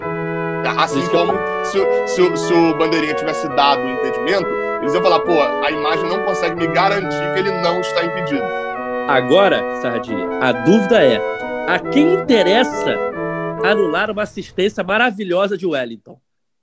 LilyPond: <<
  \new Staff \with { instrumentName = "trumpet" } { \time 4/4 \tempo 4 = 137 b'2 cis''4 d''4 | e''4. d''8 cis''2 | dis''2 e''4 cis''4 | d''4 cis''4 d''4 e''4 |
fis''4 e''2 fis''4 | dis''2. e''8 fis''8 | g''4 fis''2 e''4 | fis''4 e''4 d''4 cis''4 | }
  \new Staff \with { instrumentName = "horn" } { \time 4/4 gis'2 a'2 | b'4 gis'4 a'4 cis''4 | b'2. a'4~ | a'8 gis'8 a'2 b'8 cis''8 |
d''4 cis''2. | b'2. a'4 | b'4 c''4 b'8 a'8 g'4 | a'4 b'4 a'8 gis'8 a'4 | }
  \new Staff \with { instrumentName = "trombone" } { \time 4/4 e'2. fis'4 | b4 e'2 fis'4~ | fis'2 e'2 | d'4 e'4 fis'4 g'4 |
a'2. fis'4~ | fis'2. e'4~ | e'2 dis'4 b4 | d'4. b8 e'2 | }
  \new Staff \with { instrumentName = "tuba" } { \time 4/4 e2 a8 gis8 fis4 | gis4 e4 a4 ais4 | b4 a4 gis4 a4 | b4 a8 g8 fis4 e4 |
d4 a2 ais4 | b2. c'4 | b4 a4 b4 e4 | d'4 gis4 e4 a4 | }
>>